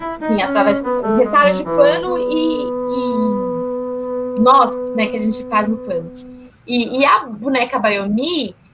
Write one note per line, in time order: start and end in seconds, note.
0.00 0.18 E4
0.20 0.41 D#4
0.42 0.83 C#4
0.83 1.01 B3
1.01 1.22 A3
1.23 1.42 G#3
1.42 1.62 F#3
1.64 2.03 E3
2.03 6.50 B3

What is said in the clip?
enfim, através um retalho de pano e, e nós, né, que a gente faz no pano. E, e a boneca Abayomi,